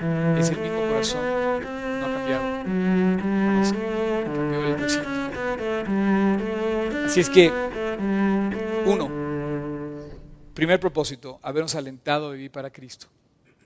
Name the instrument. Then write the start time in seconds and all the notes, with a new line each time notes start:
cello
0.00 E3
0.55 A3
1.08 B3
1.63 C4
2.65 F#3
3.21 G3
3.73 A3
4.26 D3
4.78 D4
5.03 C#4
5.35 B3
5.58 A3
5.86 G3
6.39 A3
6.91 D4
7.20 C#4
7.43 B3
7.74 A3
7.98 G3
8.53 A3
9.03 D3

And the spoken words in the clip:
Es el mismo corazón, no ha cambiado, nada más cambió el recinto. Así es que, uno, primer propósito, habernos alentado a vivir para Cristo.